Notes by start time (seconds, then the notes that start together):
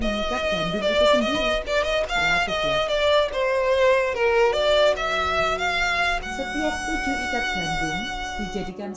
0.01 D#5
0.81 D5
1.21 D#5
1.66 D5
1.83 D#5
2.09 F5
2.47 D#5
2.88 D5
3.33 C5
4.14 A#4
4.53 D5
4.96 E5
5.58 F5
6.22 F#5